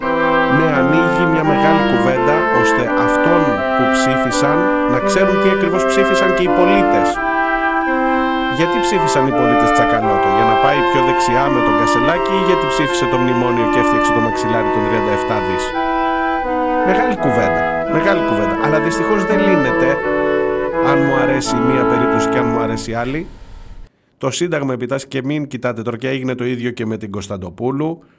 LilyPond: <<
  \new Staff \with { instrumentName = "flute" } { \time 4/4 \tempo 4 = 84 c''4 a'4 g'8 f'8 c''4 | d''4 e''4 d''2 | e''4 f''4 g''2 | a''4 f''4 g''4 a''4 |
ais''2 a''2~ | a''2 g''4 fis''4 | e''2 cis''4 d''8 cis''8 | b'2 a'2 | }
  \new Staff \with { instrumentName = "oboe" } { \time 4/4 g'4 f'4 ais'4 a'4 | g'2. b'4 | c''4 b'8 a'8 g'4 c''4~ | c''4 d''4 c''2 |
d''4 c''2 d''4 | b'2.~ b'8 a'8 | gis'4 b'4 a'2~ | a'4 gis'4 e'2 | }
  \new Staff \with { instrumentName = "clarinet" } { \time 4/4 c'2 e'4 f'8 e'8 | d'4 c'4 d'4 g'4~ | g'4 f'4 e'2 | f'8 g'8 a'4 g'4 f'4~ |
f'4 g'4 f'2 | fis'2 e'4 dis'4 | b4 e'2 d'8 e'8 | fis'4 e'8 d'8 cis'2 | }
  \new Staff \with { instrumentName = "bassoon" } { \time 4/4 e4 f4 g4 a4 | b4 c'4 b4 g4 | c'4 d'4 e'4 c'4 | f'8 e'8 d'4 e'4 f'4 |
d'4 e'4 f'4 d'4 | dis'2 e'4 b4 | e4 gis4 a8 gis8 fis8 e8 | d4 e4 a,2 | }
>>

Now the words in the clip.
ναι ανοίγει μια μεγάλη κουβέντα ώστε αυτόν που ψήφισαν να ξέρουν τι ακριβώς ψήφισαν και οι πολίτες γιατί ψήφισαν οι πολίτες Τσακαλώτο, για να πάει πιο δεξιά με τον Κασελάκη ή γιατί ψήφισε το μνημόνιο και έφτιαξε το μαξιλάρι των 37 δις; Μεγάλη κουβέντα. Μεγάλη κουβέντα. Αλλά δυστυχώς δεν λύνεται αν μου αρέσει η μία περίπτωση και αν μου αρέσει η άλλη. Το Σύνταγμα επιτάσσει και μην κοιτάτε τώρα και έγινε το ίδιο και με την Κωνσταντοπούλου.